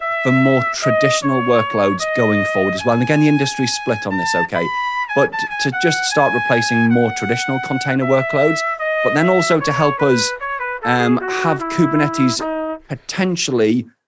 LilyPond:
\new Staff \with { instrumentName = "trumpet" } { \time 4/4 \tempo 4 = 150 e''2 dis''4 cis''4~ | cis''4 dis''2 gis''4~ | gis''2~ gis''16 a''4 b''8.~ | b''8. gis''8 a''8 gis''8 fis''4 gis''8.~ |
gis''4~ gis''16 fis''2~ fis''8. | e''2 dis''4 e''4 | cis''4 b'4 cis''8 b'8 a'8 gis'8 | fis'4 e'2 dis'4 | }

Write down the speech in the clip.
for more traditional workloads going forward as well. And again, the industry split on this, okay. But to just start replacing more traditional container workloads, but then also to help us um, have Kubernetes potentially